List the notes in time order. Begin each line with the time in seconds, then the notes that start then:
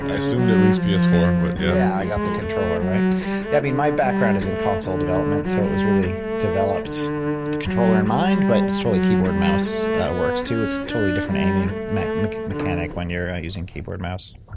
0.00 C#3
0.37 F#3
0.76 F3
1.57 F#3
2.04 G#3
2.42 A3
2.80 F#3
3.23 G3
3.43 A3
3.64 D3
4.01 G3
4.43 A3
4.84 D3
5.44 F#3
5.62 G3
6.05 A3
6.84 D3
7.66 F#3
8.06 G3
8.84 F#3
9.26 G3
9.65 A3
10.05 B3
10.46 C#4
10.88 D4
11.28 G3
11.69 A3
12.49 D3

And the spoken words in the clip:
I assumed at least PS4, but yeah, Yeah, I got cool. the controller right. Yeah, I mean, my background is in console development, so it was really developed controller in mind, but it's totally keyboard mouse uh, works too. It's a totally different aiming me- me- mechanic when you're uh, using keyboard mouse.